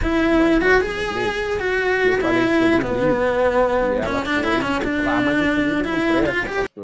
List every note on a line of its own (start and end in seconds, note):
0.02 0.61 E4
0.61 0.81 F#4
0.81 1.59 G#4
1.59 2.20 F#4
2.20 2.81 E4
2.81 4.02 B3
4.05 4.25 C#4
4.25 4.43 D4
4.43 4.61 E4
4.61 4.81 C#4
4.84 5.84 D4
5.84 6.24 E4
6.25 6.46 F4
6.46 6.66 G4